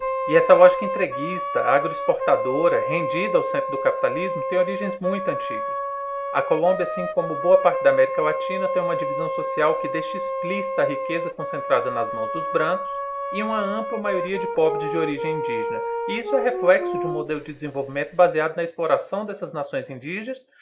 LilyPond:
\new Staff \with { instrumentName = "saxophone" } { \time 4/4 \tempo 4 = 111 c''2 cis''2 | c''1~ | c''4~ c''16 cis''2~ cis''8.~ | cis''16 dis''4 cis''4 c''4.~ c''16~ |
c''1~ | c''4 cis''2.~ | cis''2 c''8 ais'8 gis'4 | ais'2 gis'8 fis'8 f'4 | }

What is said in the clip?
E essa lógica entreguista, agroexportadora, rendida ao centro do capitalismo, tem origens muito antigas. A Colômbia, assim como boa parte da América Latina, tem uma divisão social que deixa explícita a riqueza concentrada nas mãos dos brancos e uma ampla maioria de pobres de origem indígena. E isso é reflexo de um modelo de desenvolvimento baseado na exploração dessas nações indígenas